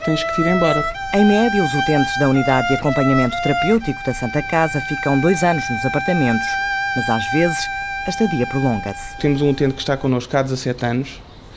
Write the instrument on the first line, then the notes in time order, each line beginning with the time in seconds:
violin
0.00 E5
0.94 G5
2.34 F5
2.85 E5
3.29 F5
3.80 G5